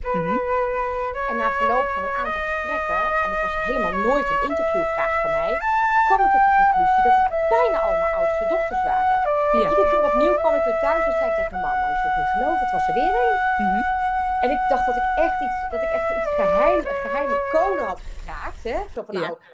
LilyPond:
\new Staff \with { instrumentName = "flute" } { \time 4/4 \tempo 4 = 107 b'2 cis''2 | dis''2. cis''4 | e''2 a''4 g''4 | fis''4 e''2~ e''8 fis''8~ |
fis''8 d''2 e''4.~ | e''8 fis''2.~ fis''8~ | fis''1 | e''4 d''4 cis''2 | }